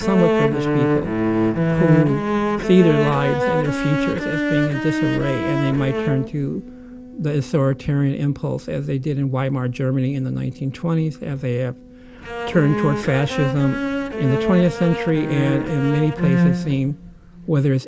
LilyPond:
\new Staff \with { instrumentName = "cello" } { \time 4/4 \tempo 4 = 115 a4 d4 a,4 e4 | gis4 a4 b4 cis'4 | d'4 dis'4 e'4 a4 | b1~ |
b1~ | b2.~ b8 ais8 | gis4 ais8 c'8 cis'4 a4 | ais4 dis4 ais4 f4 | }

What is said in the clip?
somewhat privileged people who see their lives and their futures as being in disarray, and they might turn to the authoritarian impulse as they did in Weimar Germany in the 1920s, as they have turned toward fascism in the 20th century, and in many places seem, whether it's